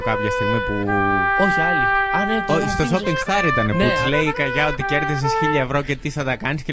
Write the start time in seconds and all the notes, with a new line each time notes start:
0.00 B4
0.86 G4
3.03 C5
3.25 D5
3.70 C5
4.12 B4
4.25 A4
4.33 B4
4.79 G4
5.22 A4